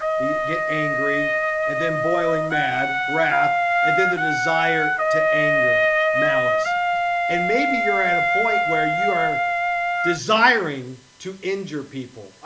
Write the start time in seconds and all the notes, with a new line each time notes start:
0.00 D#5
2.50 F#5
3.31 F5
4.16 F#5
4.98 D#5
6.64 F5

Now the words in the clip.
you get angry, and then boiling mad, wrath, and then the desire to anger, malice. And maybe you're at a point where you are desiring to injure people.